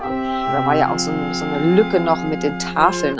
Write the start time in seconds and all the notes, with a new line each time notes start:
0.00 C4 G4 E5
0.06 C4
0.46 C3
0.84 F3 G#4 F5
2.74 F4 C5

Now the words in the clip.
Und da war ja auch so, ein, so eine Lücke noch mit den Tafeln.